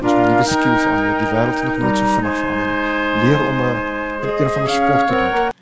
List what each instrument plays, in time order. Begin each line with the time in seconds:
0.00 bassoon D4, clarinet F4, oboe A#4, flute F5
0.45 bassoon D#4, clarinet D#4, flute G5
1.80 bassoon G3, flute A#5
2.22 bassoon G#3, oboe C5, flute G#5
4.19 clarinet G#4, flute D#5
4.64 bassoon C#4, oboe C#5, flute F5
5.07 bassoon C4, clarinet A#4, flute F#5
5.32 bassoon A#3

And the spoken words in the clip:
Ons moet nuwe skills aanleer. Die wêreld het nog nooit so vinnig verander nie. Leer om 'n een, een of ander sport te doen.